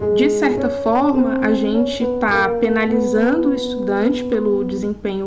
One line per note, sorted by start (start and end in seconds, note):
0.00 0.56 G#3
0.56 1.14 C#4
1.15 1.72 C4
1.72 2.00 C#4
2.00 2.29 B3
2.32 2.88 A#3
2.88 4.89 B3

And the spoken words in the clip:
de certa forma, a gente está penalizando o estudante pelo desempenho